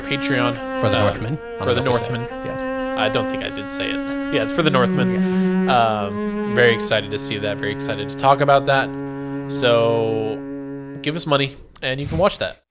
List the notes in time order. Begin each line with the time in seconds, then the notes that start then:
0.00 C#4
0.56 C4
1.16 A#3
2.29 C4
3.47 C#4
4.60 F#3
5.75 G#3
6.92 C#3